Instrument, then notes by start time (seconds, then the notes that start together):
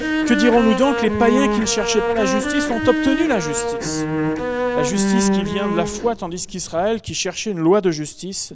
cello
0.00 D#4
0.26 D4
0.55 C4
0.81 A#3
1.07 G#3
1.62 A#3
2.17 C4
2.43 D4
2.72 D#4
3.26 A#3
3.84 D#3
4.38 B3
4.92 G3
5.43 G#3